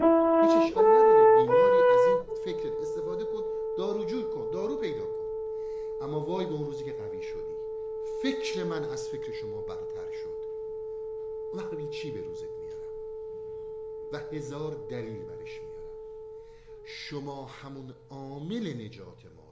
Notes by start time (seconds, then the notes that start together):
0.00 E4
0.76 A4
1.48 B4
2.27 A4